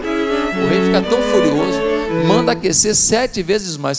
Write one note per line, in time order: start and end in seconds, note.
0.00 0.51 C#4
0.00 0.29 E4
0.00 0.52 G#4
0.00 1.02 E5
0.29 0.51 D4
0.51 1.03 F#3
0.51 1.03 C#4
0.51 1.06 A4
1.02 1.57 G#3
1.02 1.53 B3
1.02 1.57 B4
1.02 1.54 D5
1.53 2.09 A3
1.53 1.79 C#4
1.53 2.61 A4
1.53 2.07 C#5
1.83 2.07 D4
2.07 2.61 E3
2.07 2.59 E4
2.07 2.60 B4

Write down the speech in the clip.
O rei fica tão furioso, manda aquecer sete vezes mais.